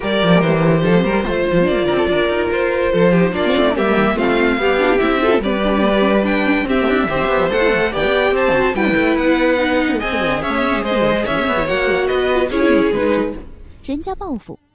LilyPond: <<
  \new Staff \with { instrumentName = "violin" } { \time 4/4 \tempo 4 = 144 d''4 c''2. | d''2 c''2 | d''4 e''4 f''2 | e''4 d''2 g''4 |
e''2 fis''4 g''4 | a''4 g''4 fis''2 | gis''4 e''4 dis''4 e''4 | fis''4 dis''4 cis''4 b'4 | }
  \new Staff \with { instrumentName = "violin" } { \time 4/4 ais'2 a'8 ais'8 c''4~ | c''8 ais'16 a'16 ais'2 a'8 g'8 | f'4 g'4 f'4 g'4~ | g'8 a'8 b'2. |
g'4 c''2 d''4 | c''4 b'2. | dis''4 cis''4 c''4 cis''4~ | cis''4 b'4 gis'2 | }
  \new Staff \with { instrumentName = "viola" } { \time 4/4 g'2. f'4~ | f'2.~ f'8 dis'8 | d'8 c'8 ais4 c'4 g8 d'8 | e'8 f'8 g'2 d'4 |
c'4 g'4 a'4 g'4~ | g'8 fis'8 e'2 dis'4 | gis'1 | fis'2 e'4 dis'4 | }
  \new Staff \with { instrumentName = "cello" } { \time 4/4 g8 f8 e4 f8 g8 a8 f8 | ais8 c'8 d'8 dis'8 f'4 f4 | ais8 a8 g4 a4 b4 | c'4 g2. |
c'8 d'8 c'8 b8 a4 b4 | c'4 g8 a8 b2 | c'4 cis'4 gis4 cis'8 b8 | ais4 b4 cis'4 gis4 | }
>>